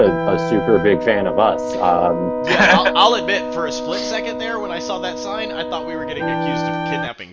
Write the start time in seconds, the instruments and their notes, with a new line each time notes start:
0.00 tuba E3, trombone E4, horn B4, trumpet G5
0.87 tuba B3, trombone D#4, trumpet F#5
6.18 tuba E3, trombone D4, trumpet G5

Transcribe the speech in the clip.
a, a super big fan of us. Um, yeah, I'll, I'll admit, for a split second there, when I saw that sign, I thought we were getting accused of kidnapping